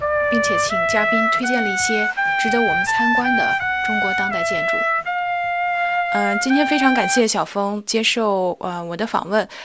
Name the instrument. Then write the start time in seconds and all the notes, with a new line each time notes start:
trumpet
0.00 D5
0.69 E5
1.42 F#5
2.16 G5
2.86 A5
3.23 G5
3.59 F#5
4.30 E5
5.05 F5
6.49 G5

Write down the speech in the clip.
并且请嘉宾推荐了一些值得我们参观的中国当代建筑。嗯，今天非常感谢小峰接受呃我的访问，